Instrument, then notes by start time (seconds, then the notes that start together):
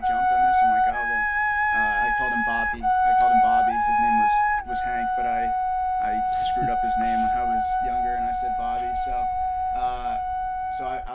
flute
0.00 F#5
0.91 G#5
2.80 F#5
3.70 G#5
4.60 F#5